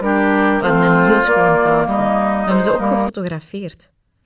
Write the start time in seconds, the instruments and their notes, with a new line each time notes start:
0.00 bassoon G3, clarinet D4, oboe G4, flute A#4
0.61 bassoon A3, clarinet C4, oboe F4, flute C5
1.24 clarinet A#3, bassoon A#3, flute D5
1.86 bassoon G3, oboe D#4, flute D#5
2.47 clarinet G#3, bassoon G#3, flute C5
2.78 bassoon G3, clarinet A#3, flute A#4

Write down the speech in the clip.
We hadden een heel schoon tafel. We hebben ze ook gefotografeerd.